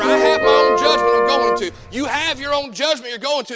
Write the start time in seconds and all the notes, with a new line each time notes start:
0.00 C4 D#4 G4 D#5
0.19 A#3
0.40 A3 F4 C5
0.81 A#3 A#4 D5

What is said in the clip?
I have my own judgment I'm going to. You have your own judgment you're going to.